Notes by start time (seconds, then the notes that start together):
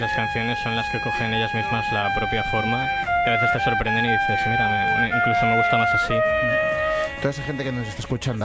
0.00 G#5
2.03 G5
3.05 F5
3.57 G5
3.84 G#5
4.07 G5
5.10 F5
6.09 D#5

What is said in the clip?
las canciones son las que cogen ellas mismas la propia forma. Y a veces te sorprenden y dices, mira, me- me- incluso me gusta más así. Toda esa gente que nos está escuchando